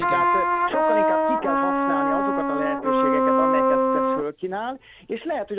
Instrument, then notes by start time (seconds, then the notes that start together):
trombone
0.00 F4
0.72 D#4
1.42 C#4
2.82 C4